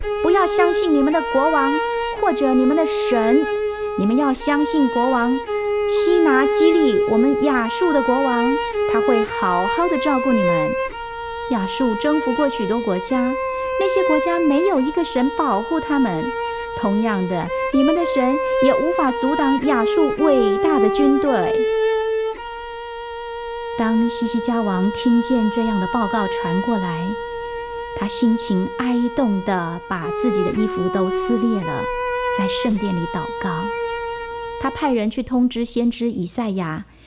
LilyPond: \new Staff \with { instrumentName = "violin" } { \time 4/4 \tempo 4 = 55 gis'4 ais'4 gis'2 | ais'4 gis'2 ais'4 | gis'8 ais'8 c''4 ais'2 | c''4. ais'2~ ais'8 |
c''16 d''16 c''4 ais'8 gis'8 g'4 a'8~ | a'8 ais'2.~ ais'8~ | ais'2.~ ais'8 gis'8 | fis'4 b'4 ais'2 | }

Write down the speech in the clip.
不要相信你们的国王或者你们的神，你们要相信国王希拿基利，我们亚述的国王，他会好好的照顾你们。亚述征服过许多国家，那些国家没有一个神保护他们。”同样的，你们的神也无法阻挡亚述伟大的军队。当西西加王听见这样的报告传过来，他心情哀动的把自己的衣服都撕裂了，在圣殿里祷告。他派人去通知先知以赛亚，